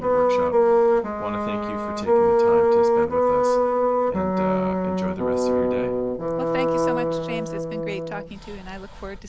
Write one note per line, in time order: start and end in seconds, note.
0.00 0.50 B3
0.50 1.02 A#3
1.03 2.05 G#3
2.05 3.08 A#3
3.08 4.12 B3
4.13 5.16 F#3
5.16 6.18 B2
6.18 8.25 E3